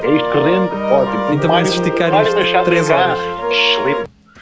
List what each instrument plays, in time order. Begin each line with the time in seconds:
0.00 bassoon A#3, trombone F4, violin A#4, clarinet D5
0.68 bassoon G3, trombone D#4, clarinet D#5
1.00 trombone F4, clarinet D5
1.35 bassoon D#3, trombone G4, clarinet C5
2.04 bassoon F3, trombone F4, violin A4
3.37 bassoon A#3, violin A#4, clarinet C#5